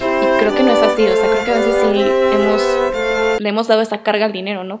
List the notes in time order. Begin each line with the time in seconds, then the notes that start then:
0.00 C4 E4 G4 C5
0.47 B3 D4 D5
0.96 A3 A4 C5 F5
1.46 B3 G4 D5
1.95 C4 C5 E5
2.43 B3
2.92 A3 A4 F5